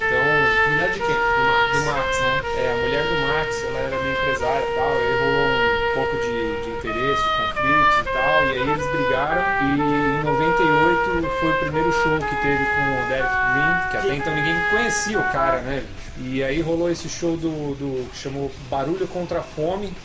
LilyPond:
\new Staff \with { instrumentName = "oboe" } { \time 4/4 \tempo 4 = 123 a'2 ais'2 | c''4 ais'2. | c''4 ais'2.~ | ais'2 dis''4. d''8~ |
d''8 c''4 b'16 a'16 b'4 g'4 | a'4 ais'2 c''4 | ais'4 gis'2 fis'4~ | fis'4 gis'2 fis'8 e'8 | }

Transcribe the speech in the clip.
Então, Mulher de quem? Do Max. do Max, né? É, a mulher do Max, ela era meio empresária e tal. Aí rolou um pouco de, de interesse, de conflitos e tal. E aí eles brigaram. E em 98 foi o primeiro show que teve com o Derek Green, que até então ninguém conhecia o cara, né? E aí rolou esse show do, do que chamou Barulho contra a Fome.